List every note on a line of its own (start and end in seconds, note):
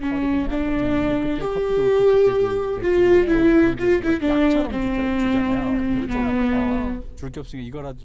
0.00 0.47 C#4
0.50 1.40 D4
1.40 2.81 G4
2.81 3.27 F4
3.27 3.74 E4
3.78 4.02 F4
4.03 4.20 E4
4.20 4.67 D4
4.71 6.08 C4
6.08 7.02 B3